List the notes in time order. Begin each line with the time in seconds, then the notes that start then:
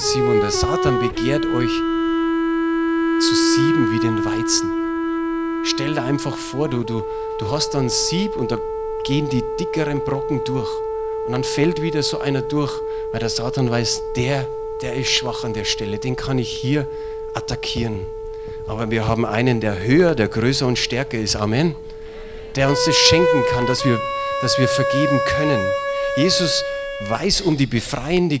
0.00 G#4
0.53 F#4
1.15 E4
6.82 A4
22.64 B4
23.78 C#5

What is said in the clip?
Simon, der Satan begehrt euch zu sieben wie den Weizen. Stell dir einfach vor, du, du, du hast dann Sieb und da gehen die dickeren Brocken durch. Und dann fällt wieder so einer durch, weil der Satan weiß, der, der ist schwach an der Stelle, den kann ich hier attackieren. Aber wir haben einen, der höher, der größer und stärker ist. Amen. Der uns das schenken kann, dass wir, dass wir vergeben können. Jesus weiß um die befreiende